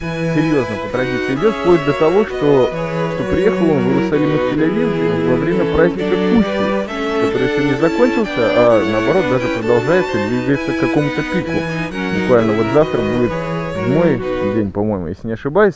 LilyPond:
<<
  \new Staff \with { instrumentName = "violin" } { \time 4/4 \tempo 4 = 131 gis''2 fis''4 e''4~ | e''4 dis''4 cis''2~ | cis''4 b'4 gis'2 | a'4 d''2 e''4 |
fis''4 a''4 g''4 fis''4~ | fis''8 g''8 a''2 gis''4 | fis''4 gis''4 fis''4 e''4 | dis''4 cis''2 b'4 | }
  \new Staff \with { instrumentName = "violin" } { \time 4/4 b'2. cis''4~ | cis''4 b'2. | ais'4 fis'4 e'2~ | e'4 a'4 b'4 a'4~ |
a'2 d''4 cis''4 | b'4 a'8 b'8 c''8 b'4.~ | b'2 ais'4 gis'8 ais'8 | b'2 ais'4 fis'4 | }
  \new Staff \with { instrumentName = "viola" } { \time 4/4 e'2 fis'4 gis'4 | fis'2 gis'4 fis'4~ | fis'8 e'8 dis'4 b2 | cis'4 d'4 g'4 cis'4 |
d'4 e'4 d'4 e'4 | d'8 e'8 fis'2 e'4 | dis'4 e'8 dis'8 cis'8 dis'8 e'4 | fis'4 gis'4 fis'8 e'8 dis'4 | }
  \new Staff \with { instrumentName = "cello" } { \time 4/4 e4 e'4 dis'4 cis'4 | ais4 b4 e4 fis4~ | fis4 b,4 e2~ | e4 fis4 g4 a4 |
d'4 cis'4 b4 a4 | b8 cis'8 d'4 dis'4 e'4 | b4 e4 fis4 cis4 | dis4 e4 fis4 b,4 | }
>>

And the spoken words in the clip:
серьезно по традиции идет, вплоть до того, что, что приехал он в Иерусалим и в Тель-Авив во время праздника Кущи, который еще не закончился, а наоборот даже продолжается и двигается к какому-то пику. Буквально вот завтра будет седьмой день, по-моему, если не ошибаюсь.